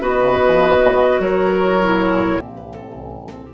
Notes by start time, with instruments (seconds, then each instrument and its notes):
0.00 bassoon B3, clarinet F#4, oboe B4, flute D#5
1.19 bassoon F#3, oboe A#4, flute C#5
1.83 clarinet E4